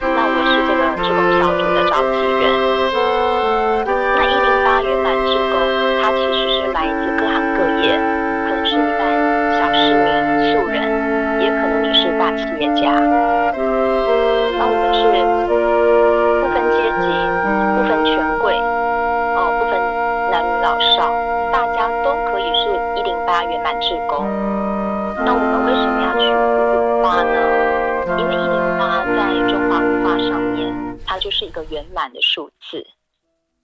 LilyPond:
<<
  \new Staff \with { instrumentName = "flute" } { \time 4/4 \tempo 4 = 62 c''4. d''8 e''4 fis''4 | g''4 e''2 g''4~ | g''4 f''2 e''4~ | e''4 f''4 e''4 f''4 |
d''4 g''2 f''4~ | f''1~ | f''4 dis''2 d''4 | c''2 ais'2 | }
  \new Staff \with { instrumentName = "oboe" } { \time 4/4 g'4 a'8 b'8 c''2 | d''4 c''2 a'4~ | a'1~ | a'4. ais'8 c''2 |
ais'1~ | ais'1~ | ais'2 f'2 | g'4 f'2. | }
  \new Staff \with { instrumentName = "clarinet" } { \time 4/4 e'4 f'4 g'4 a'4 | g'2. e'4~ | e'4 d'2 cis'4~ | cis'4 d'4 g'4 f'4~ |
f'2 dis'4 d'4~ | d'1~ | d'2 c'4 ais4~ | ais4 a4 d'2 | }
  \new Staff \with { instrumentName = "bassoon" } { \time 4/4 c'4 f4 c'4 b8 a8 | b4 c'2 cis'4~ | cis'4 d'4 d4 a4~ | a4 d'4 c'8 ais8 a4 |
ais4 dis8 f8 g8 dis8 ais4~ | ais1~ | ais4 g4 a4 ais4 | dis4 f4 ais,2 | }
>>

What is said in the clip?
那我是这个志工小组的召集人，嗯哼。那一零八圆满志工，它其实是来自各行各业，嗯，可能是一般小市民、素人，嗯，也可能你是大企业家，嗯。那我们是不分阶级、不分权贵，哦，不分男女老少，大家都可以是一零八圆满志工。嗯嗯嗯。那我们为什么要取一零八呢？因为一零八在中华文化上面，它就是一个圆满的数字。